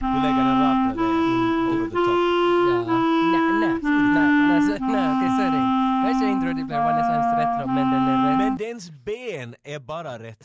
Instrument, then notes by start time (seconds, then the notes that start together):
clarinet
0.01 C4
0.94 E4
1.92 F4
2.84 E4
3.81 D4
4.78 C4
6.69 A#3
7.64 C4